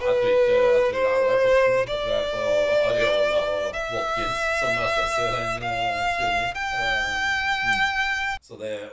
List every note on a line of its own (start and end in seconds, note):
0.00 0.92 B4
0.92 1.86 C5
1.87 3.72 D5
3.72 5.60 E5
5.61 6.54 F5
6.54 8.37 G5